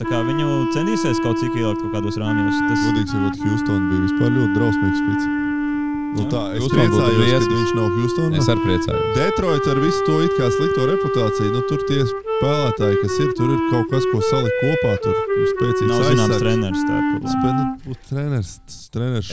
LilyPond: \new Staff \with { instrumentName = "clarinet" } { \time 4/4 \tempo 4 = 108 e'1 | d'4. cis'8 d'2~ | d'1 | f'2. e'4 |
a'4 g'2.~ | g'2 a'4 g'8 fis'8 | e'4 fis'8 a'8 b'4 a'8 g'8 | fis'2 d'4 c'4 | }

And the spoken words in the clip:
Tā kā viņu centīsies kaut cik ielikt kaut kādos rāmjos. Tas Godīgi sakot, Houston bija vispār ļoti drausmīgs spits. Nu, tā, es Houston priecājos, ka viņš nav Houstonā. Es arī priecājos. Detroit ar visu to it kā slikto reputāciju, nu, tur tie spēlētāji, kas ir, tur ir kaut kas, ko salikt kopā. Tur spēcīgs nav zināms aizsargs. treneris. Tā ir problēma. Spē, nu, treneris, treneris.